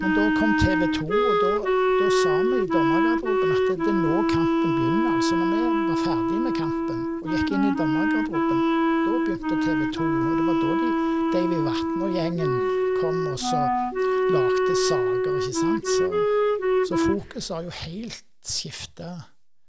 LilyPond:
\new Staff \with { instrumentName = "clarinet" } { \time 4/4 \tempo 4 = 112 dis'2 gis'4 fis'4~ | fis'4 e'4 fis'4 e'4~ | e'1~ | e'4. dis'8 cis'8 dis'4 e'8~ |
e'4. dis'4 e'4.~ | e'2. fis'4~ | fis'4 b4 fis'2~ | fis'4 e'8 fis'8 gis'4 fis'8 e'8 | }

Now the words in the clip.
Men da kom TV 2, og da, da sa vi i dommergarderoben at det, det er nå kampen begynner. Altså når vi var ferdige med kampen og gikk inn i dommergarderoben, da begynte TV 2, og det var da de, Davy Vatne og gjengen kom og så lagde saker, ikke sant. Så, så fokus har jo helt skifta,